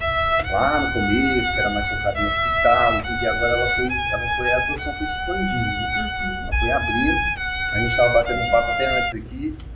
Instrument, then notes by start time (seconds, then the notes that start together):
violin
0.00 E5
0.43 F#5
2.14 E5
3.03 F#5
3.89 G#5
4.78 F#5
6.51 G#5
7.36 F#5
8.25 F5